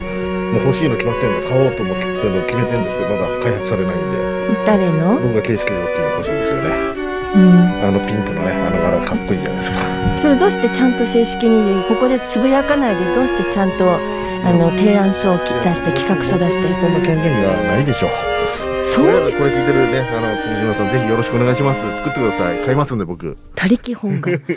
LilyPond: <<
  \new Staff \with { instrumentName = "violin" } { \time 4/4 \tempo 4 = 84 cis''2. dis''4~ | dis''4 cis''2~ cis''8. d''16~ | d''8. e''4 fis''2 e''16~ | e''8. fis''2.~ fis''16~ |
fis''2 gis''4 ais''4~ | ais''4 gis''2 ais''4 | gis''8 g''8 f''4 dis''4 f''4 | g''2 f''2 | }
  \new Staff \with { instrumentName = "violin" } { \time 4/4 ais'4. b'8 cis''4. b'16 ais'16 | b'4 ais'2~ ais'8. b'16~ | b'8. a'8 g'8 fis'4 b'4~ b'16~ | b'8. ais'2.~ ais'16 |
cis''4 dis''4 cis''2~ | cis''8 dis''16 f''16 dis''4 cis''2 | c''4 d''4 c''4 ais'4~ | ais'4 c''2 ais'8 gis'8 | }
  \new Staff \with { instrumentName = "viola" } { \time 4/4 fis'1~ | fis'1~ | fis'8. e'4 d'2 cis'16~ | cis'16 b8 cis'2.~ cis'16 |
fis'4 b'4 f'4 fis'4~ | fis'2 f'4 fis'8 f'8 | dis'4 ais'8 gis'8 g'4 f'4 | dis'2. d'4 | }
  \new Staff \with { instrumentName = "cello" } { \time 4/4 fis4. gis8 ais8 fis8 b4 | b,4 fis2~ fis8. b16~ | b8. cis'4 d'4 g4~ g16~ | g8. fis2.~ fis16 |
ais4 b8 cis'8 b8 ais8 gis4 | fis4 b4 cis'4 fis4 | gis4 ais4 c'4 d'4 | dis'8 d'8 c'8 ais8 gis4 ais4 | }
>>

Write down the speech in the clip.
もう欲しいの決まってんだ。買おうと思っての決めてんですけどまだ開発されないんで。誰の？僕がケースケロッキーの欲しいんですよねうん。あのピンクのねあの柄がかっこいいじゃないですか。それどうしてちゃんと正式にここでつぶやかないでどうしてちゃんとあの提案書を出して僕企画書出して。そんな権限がないでしょう。そういうとりあえずこれ聞いてるねあのつむじまさんぜひよろしくお願いします。作ってください。買いますんで僕。他力本願。